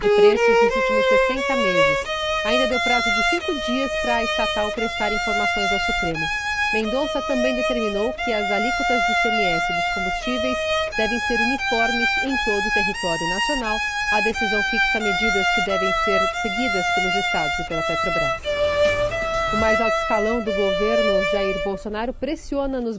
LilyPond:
\new Staff \with { instrumentName = "violin" } { \time 4/4 \tempo 4 = 88 gis'8 ais'8 c''4 cis''4 dis''4 | f''4 dis''2 f''4~ | f''4 gis''4 dis''2 | f''2. dis''4 |
gis''4 g''4 gis''4 ais''4 | gis''4 g''4 f''4 e''4 | f''2 e''4 d''4 | e''2 d''2 | }